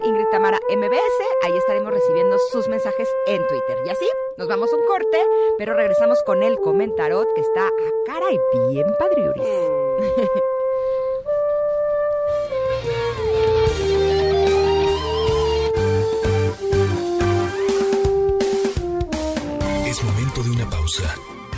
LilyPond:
\new Staff \with { instrumentName = "horn" } { \time 4/4 \tempo 4 = 96 a'4 b'4 c''4 b'4 | c''2. ais'4 | a'4 d''4 c''8 g'8 a'4~ | a'4 c''4 d''4 c''4~ |
c''2 d''2 | c''8 ais'8 a'4 g'2 | a'2~ a'8 g'8 f'4 | g'2 f'8 dis'8 d'4 | }